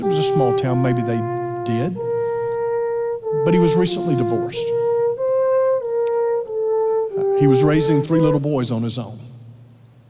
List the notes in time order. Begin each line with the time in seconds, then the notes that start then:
0.01 G4
0.65 F4
1.95 A#4
3.22 A4
3.86 F4
4.53 A#4
5.17 C5
5.80 A#4
6.45 A4
7.10 G4
7.72 A4
8.09 B4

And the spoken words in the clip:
It was a small town, maybe they did. But he was recently divorced. Uh, he was raising three little boys on his own.